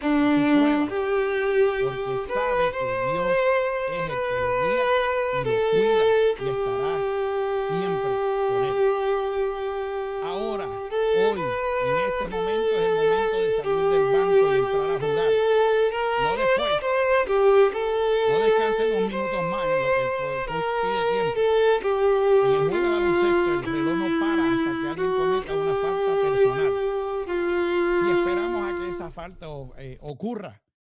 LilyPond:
\new Staff \with { instrumentName = "violin" } { \time 4/4 \tempo 4 = 66 d'4 g'4. b'8 c''4~ | c''8 b'4. a'4 g'4~ | g'1 | a'8 b'4 a'4. g'4~ |
g'8 a'4 ais'8 c''16 d''16 c''8 g'8 a'8~ | a'4 c''4. ais'4 a'8 | g'4 f'4 e'4. fis'8 | g'2 f'2 | }